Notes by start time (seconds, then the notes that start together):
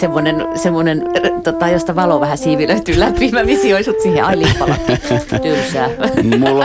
0.00 E4
0.96 F4
1.43 E4
1.93 D4
2.38 C4
2.61 E4
2.86 F4
3.33 G4
3.84 A4
4.28 G4
4.53 F4
4.75 E4
5.02 D4
5.27 C4
5.71 A#3
5.95 C4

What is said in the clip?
semmoinen, semmoinen tota, josta valo vähän siivi löytyy läpi. Mä visioin sut siihen, ai lippalakki. Tylsää. mulla